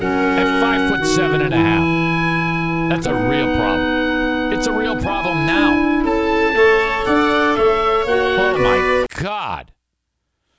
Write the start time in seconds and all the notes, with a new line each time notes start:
0.00 F#3 C#4 A#4 F#5
0.98 D#3 F#4 B4
1.49 E3 E4 G#5
3.02 B3 D#4 F#5
5.03 E4 G#5
5.54 D4
6.04 C#4 A4 A5
6.53 A3 A4 C#5
7.05 D4 D5 F#5
7.54 A3 C#5 E5
8.05 A#3 F#4 F#5
8.55 B3 B4 D5